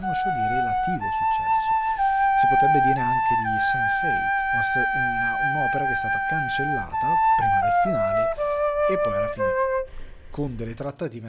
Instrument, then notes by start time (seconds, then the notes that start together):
flute
0.00 F#5
0.99 A5
1.97 G5
2.95 A5
3.44 G5
6.91 A5
7.40 G5
7.61 F5
7.85 E5
8.36 D5
9.37 C5